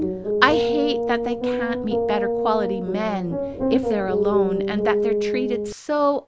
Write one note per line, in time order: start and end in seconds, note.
0.00 0.24 F#3
0.24 0.47 G#3
0.48 1.41 A#3
1.41 1.88 B3
1.90 2.85 A#3
2.85 3.31 F#3
3.31 3.54 C#4
3.59 3.82 C4
3.82 4.06 A#3
4.07 4.30 G#3
4.30 4.76 G3
4.76 5.72 G#3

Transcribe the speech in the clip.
I hate that they can't meet better quality men if they're alone and that they're treated so